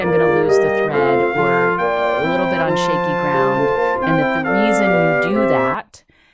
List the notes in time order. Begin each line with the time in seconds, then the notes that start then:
0.00 A#3 F4 D5
0.26 G#3
0.46 G3 G4 D#5
0.91 A3 C4 F4 F5
1.35 F3 F4 A4
1.78 A#3 D5 G5
2.22 C4 E4 C5
2.65 F3 F4 A5
3.32 G3
3.57 A3
3.75 A#3
4.00 C4 G5
4.20 E4
4.44 A4 D5 F5
4.84 B3 G4
5.30 C4 C5 E5